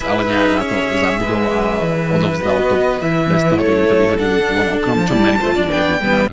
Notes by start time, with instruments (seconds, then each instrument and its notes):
0.00 cello E4, viola G#4, violin B4 E5
0.28 cello D#4
0.58 cello C#4, violin C#5
1.20 cello G#3, violin B4
1.80 cello E3
2.41 cello B3, viola F#4, violin D#5
3.00 cello E3, viola E4, violin E5
3.57 cello A3, violin A4 C#5
4.19 cello D4, viola D4, violin F#5
4.81 violin A5
4.95 cello F3
5.06 cello G3, viola E4, violin D5
5.39 cello A3, viola F4, violin C5
5.54 cello D4, violin D5
5.69 cello B3, viola D4, violin G5
6.00 cello G3, viola B3, violin B4